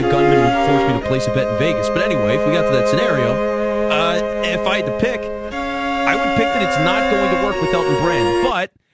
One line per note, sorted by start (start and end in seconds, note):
0.00 1.00 C#4
0.00 0.50 F4
0.00 0.52 G#4
0.00 1.01 F5
0.53 1.02 G4
0.53 1.03 A#4
1.01 5.51 G#3
1.01 7.50 G#4
1.01 5.50 C5
1.01 5.50 D#5
5.50 6.51 C#4
5.50 8.50 C#5
5.50 7.50 F5
6.53 7.53 C4
7.50 8.51 A#3
7.50 8.00 F#4
7.50 8.50 A#5
8.03 8.51 F4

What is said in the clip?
of gunman would force me to place a bet in Vegas. But anyway, if we got to that scenario, uh, if I had to pick, I would pick that it's not going to work with Elton Brand. But